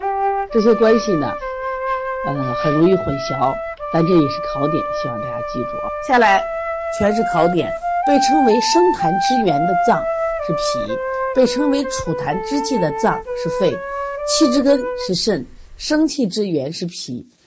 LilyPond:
\new Staff \with { instrumentName = "flute" } { \time 4/4 \tempo 4 = 127 g'4 d''2 c''4~ | c''4 d''4 e''2 | d''1~ | d''4 e''2 f''4 |
e''8 f''8 g''4 a''4 g''4 | f''4 e''4 d''4 c''4 | b'4 c''8 b'8 a'2 | b'4 cis''4 d''4 b'4 | }